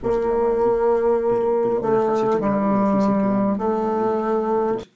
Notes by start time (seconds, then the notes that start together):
0.03 A#3
1.81 A3
2.39 G3
3.58 A3